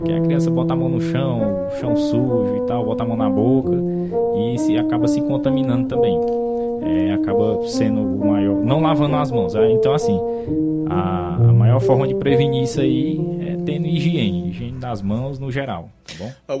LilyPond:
\new Staff \with { instrumentName = "tuba" } { \time 4/4 \tempo 4 = 132 e2. cis'4 | d'4 b2 c'4 | f4 ais4 dis'4 d'4 | c'4 ais2 dis'4 |
ais4 c'4 d'4 dis'8 d'8 | c'8 ais8 a4 ais4 dis4 | f4 ais,4 g4 ais4 | dis4 f2. | }